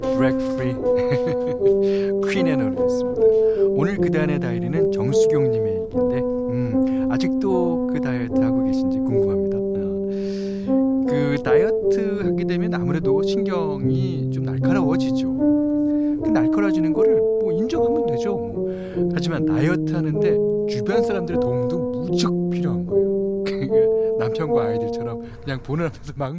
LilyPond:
\new Staff \with { instrumentName = "tuba" } { \time 4/4 \tempo 4 = 76 c'4 b4 g4 c'8 b8 | a8 g8 f4 g8 a4 b8~ | b8 c'4 b4 c'4 g8~ | g4. c'8 b8 a8 g8 f8~ |
f8 g4 c4 c'4 d'8~ | d'8 dis'4 a4 ais4 fis8 | f8 dis4 gis4 ais8 b4 | f4 g4 a4 ais4 | }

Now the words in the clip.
break free. 퀸의 노래였습니다. 오늘 그대안의 다이리는 정수경 님의 얘기인데, 음, 아직도 그 다이어트 하고 계신지 궁금합니다. 어. 그 다이어트 하게 되면 아무래도 신경이 좀 날카로워지죠. 예. 그 날카로워지는 거를 뭐 인정하면 되죠. 뭐. 하지만 다이어트 하는데 주변 사람들의 도움도 무척 필요한 거예요. 그러니까 남편과 아이들처럼 그냥 보는 앞에서 막